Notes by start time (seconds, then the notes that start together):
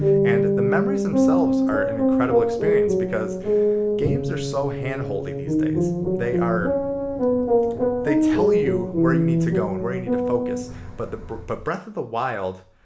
0.00 G3
1.12 C4
1.71 C#4
1.98 C4
2.30 A#3
2.60 G#3
2.87 F#3
3.44 G#3
4.04 C#3
5.46 D#3
5.75 F3
6.05 F#3
6.32 F3
6.64 C#4
7.19 B3
7.47 A#3
7.79 B3
8.05 D#4
8.34 G#3
8.65 F#3
8.93 E3
9.50 F#3
10.06 B3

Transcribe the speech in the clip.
And the memories themselves are an incredible experience because games are so handholdy these days. They are they tell you where you need to go and where you need to focus. But the but Breath of the Wild,